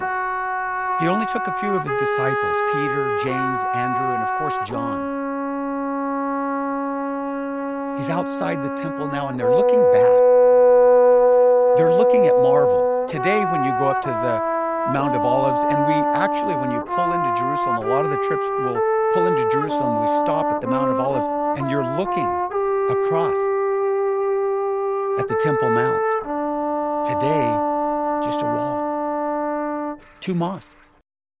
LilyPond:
\new Staff \with { instrumentName = "trombone" } { \time 4/4 \tempo 4 = 64 fis'2 gis'4. fis'8~ | fis'4 cis'2.~ | cis'2 b2~ | b2 fis'4 e'4 |
d'2 f'4 g'4 | a'4 d'4 c'8 d'8 e'8 f'8 | g'2. a'4 | d'1 | }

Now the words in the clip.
He only took a few of his disciples Peter, James, Andrew, and of course, John. He's outside the temple now and they're looking back. They're looking at marvel. Today, when you go up to the Mount of Olives, and we actually, when you pull into Jerusalem, a lot of the trips will pull into Jerusalem. We stop at the Mount of Olives and you're looking across at the Temple Mount. Today, just a wall, two mosques,